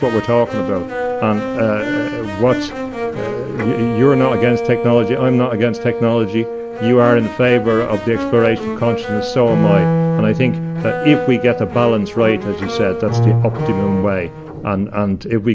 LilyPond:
\new Staff \with { instrumentName = "double bass" } { \time 4/4 \tempo 4 = 133 dis'4 c'4 b4 c'4 | d'4 dis'8 d'8 c'8 ais8 gis4 | ais1~ | ais2. b8 cis'8 |
dis'8 b8 e'8 dis'8 cis'8 b8 a8 ais8 | b4 e2. | b2 gis4 fis8 gis8 | ais4 ais,4 dis2 | }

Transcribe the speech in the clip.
what we're talking about. And uh, uh what uh, you're not against technology. I'm not against technology. You are in favor of the exploration of consciousness. So am I. And I think that if we get the balance right, as you said, that's the optimum way. And and if we